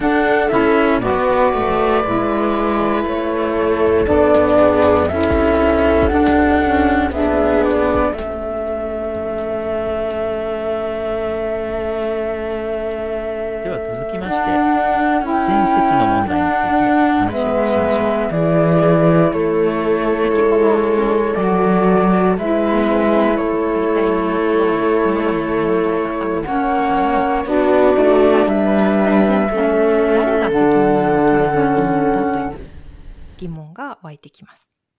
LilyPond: <<
  \new Staff \with { instrumentName = "flute" } { \time 4/4 \tempo 4 = 59 fis''8 e''8 d''2 cis''4 | d''4 e''4 fis''4 e''8 d''8 | e''1~ | e''2 fis''4 g''4 |
fis''4 e''4 d''4 cis''4~ | cis''4 d''4 e''4 cis''4~ | cis''2 fis''4 d''4 | e''2 fis''2 | }
  \new Staff \with { instrumentName = "viola" } { \time 4/4 a'4 b'2~ b'8 a'8~ | a'8 gis'8 a'2 gis'4 | a'1~ | a'1~ |
a'4 b'4 gis'4 a'4~ | a'2 b'4 a'4~ | a'2 cis''4 fis'4 | b'4 a'2. | }
  \new Staff \with { instrumentName = "saxophone" } { \time 4/4 d'8 e'8 fis'4 e'2 | d'4 e'4 d'8 cis'8 d'4 | cis'1~ | cis'2 d'4 e'4 |
d'4 b4 e'2~ | e'4 fis'4 e'2~ | e'2 cis'4 d'4~ | d'4 cis'4 d'4 cis'4 | }
  \new Staff \with { instrumentName = "cello" } { \time 4/4 d'8 cis'8 b8 a8 gis4 a4 | b4 cis'4 d'4 b4 | a1~ | a2 d'4 cis'4 |
d'4 gis4 e4 a4 | gis4 fis4 gis4 a4~ | a2 ais4 b8 a8 | g4 a4 d2 | }
>>